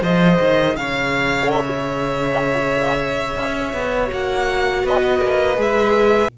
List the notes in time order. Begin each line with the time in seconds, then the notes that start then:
0.00 F3 G#4 C5 D#5
0.39 D#3
0.76 C#3 C#5 F5
1.52 E5
3.36 C#4
3.73 B3
4.06 A#3 F#4
4.13 F#5
4.83 B3 B4 D#5
5.21 A#3
5.56 G#3 G#4 E5